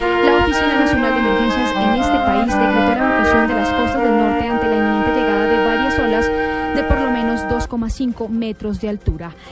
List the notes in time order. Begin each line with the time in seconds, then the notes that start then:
0.00 A#3 F4 A#4 F5
0.48 D#4 G5
0.73 D4
0.97 C4 C5
1.22 A#3
1.46 G#3 G#5
1.74 G3 G5
1.97 G#3 D4 F5
2.21 C4
2.46 G3 D4 B4 G5
2.74 F5
2.95 C4 D#4 G4 D#5
3.21 A#3
3.45 G#3 C5 F5
3.95 A#3 D4 A#4
4.46 D#3 D#4 G5
6.73 D#4